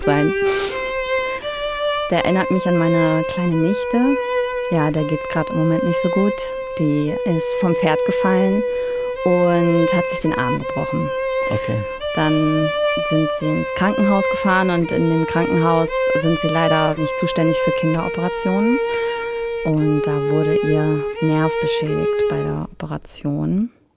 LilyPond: \new Staff \with { instrumentName = "violin" } { \time 4/4 \tempo 4 = 85 g'4 c''4 d''4 c''4~ | c''4 b'2 c''4~ | c''2 b'2~ | b'4 c''4. b'8 c''4~ |
c''4 d''2 c''4~ | c''4 ais'4. c''8 d''4 | c''4. ais'2~ ais'8 | gis'2 ais'4 gis'4 | }